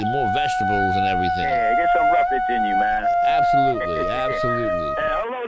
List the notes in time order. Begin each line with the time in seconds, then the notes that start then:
0.00 F#5
1.49 F5
2.25 F#5
3.01 F5
3.73 D#5